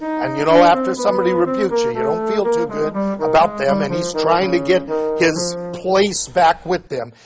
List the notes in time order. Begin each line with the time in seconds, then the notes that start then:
0.00 D#4
0.47 D4
0.71 C4
0.95 B3
1.44 C4
1.69 A#3
1.93 A3
2.43 A#3
2.68 G#3
2.93 G3
3.18 D#3
3.39 G#3
3.67 G3
3.88 F3
4.12 D#3
4.38 C#3
4.86 D#3
5.34 F3